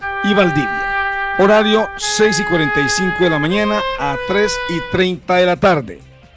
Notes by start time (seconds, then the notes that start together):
0.00 G4
2.01 G#4
3.49 C5
3.99 B4